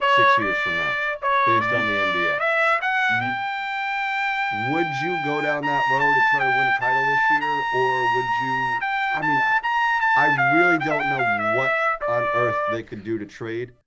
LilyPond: \new Staff \with { instrumentName = "trumpet" } { \time 4/4 \tempo 4 = 150 cis''4 d''2 cis''4 | d''2 e''4 fis''4 | g''1~ | g''2 ais''4 a''4 |
g''4 a''4. ais''4.~ | ais''2 g''4 a''4 | ais''4 a''4 f''4 g''16 e''16 g''8 | f''8 e''4. d''2 | }